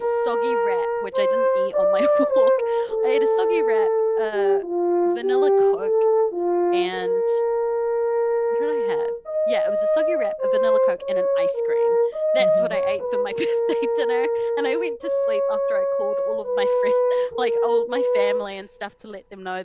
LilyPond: \new Staff \with { instrumentName = "horn" } { \time 4/4 \tempo 4 = 104 ais'2 c''4 d''4 | c''8 ais'8 a'2~ a'8 g'8 | f'4 g'4 a'4 f'4 | ais'1 |
dis''2 c''4 cis''4 | ais'4 dis''4 cis''8 b'8 ais'4~ | ais'2 cis''2~ | cis''8 b'4. ais'4 b'4 | }